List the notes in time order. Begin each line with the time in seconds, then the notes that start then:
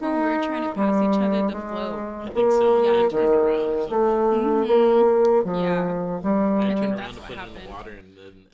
0.00 D#4
0.75 G3
1.52 G#3
2.34 A#3
3.11 D#3
3.89 A3
4.66 A#3
5.44 F3
6.22 G3